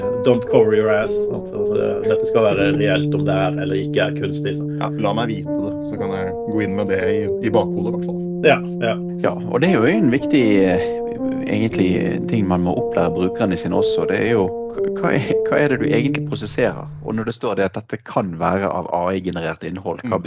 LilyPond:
\new Staff \with { instrumentName = "tuba" } { \time 4/4 \tempo 4 = 118 b4 a4 gis8 fis8 gis4 | a4 d2.~ | d2~ d8. d'4 ais16~ | ais4.~ ais16 a8 g8 f4~ f16~ |
f2. f'8 e'8 | d'8 c'8 ais4 c'4 f4~ | f4 ais2 a4 | ais4 g4 a4 d4 | }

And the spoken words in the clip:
don't cover your ass. Sant? Altså, dette skal være reelt om det er eller ikke er kunstig. Ja, la meg vite det, så kan jeg gå inn med det i, i bakhodet, i hvert fall. Ja, ja. Ja, og det er jo en viktig egentlig ting man må opplære brukerne sine også. Det er jo hva er, hva er det du egentlig prosesserer? Og når det står det at dette kan være av AI-generert innhold, hva Mm.